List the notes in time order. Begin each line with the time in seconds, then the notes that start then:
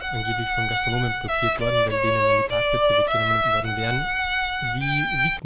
0.00 F#5
1.28 E5
1.60 D5
1.90 C#5
2.50 D5
3.07 E5
3.64 F#5
4.80 G5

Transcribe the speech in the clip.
angeblich von Gastronomen blockiert worden, weil denen dann die Parkplätze weggenommen worden wären. Wie wiegt